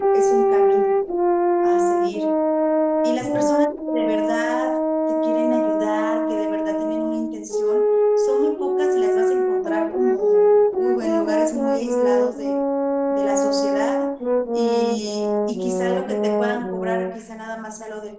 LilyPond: \new Staff \with { instrumentName = "horn" } { \time 4/4 \tempo 4 = 112 g'2 f'2 | dis'2 d'4 dis'4~ | dis'1~ | dis'2 gis'2 |
fis'2 e'8 fis'8 gis'4 | fis'8 e'8 dis'8 cis'8 b4 cis'4~ | cis'2~ cis'8 b8 ais4 | gis4 fis4 gis4 fis4 | }